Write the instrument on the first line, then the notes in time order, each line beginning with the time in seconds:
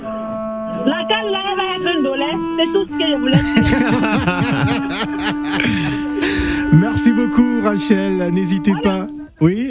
clarinet
0.00 A3
1.43 F#4
2.13 E4
2.88 D4
4.28 C#4
5.00 D4